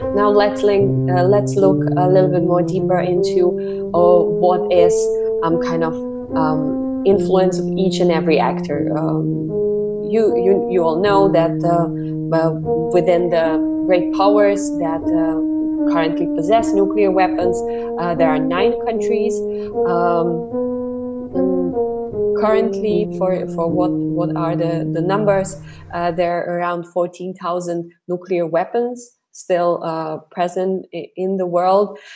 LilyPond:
\new Staff \with { instrumentName = "tuba" } { \time 4/4 \tempo 4 = 76 c'4 c4 d4 e8 f8 | g4 gis4 a4 b4 | c'4 f2 dis4 | gis4 ais4 dis2 |
ais4 dis'4 d'4 dis'4 | d'4 dis'4 ais4 c'8 ais8 | gis4 ais4 b4 c'8 ais8 | gis8 g8 f4 dis2 | }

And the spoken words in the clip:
Now let's link, uh, let's look a little bit more deeper into uh, what is um, kind of um, influence of each and every actor. Um, you, you you all know that. Uh, within the great powers that uh, currently possess nuclear weapons, there are nine countries. Um, currently, for for what what are the the numbers? Uh, there are around fourteen thousand nuclear weapons still uh, present in the world,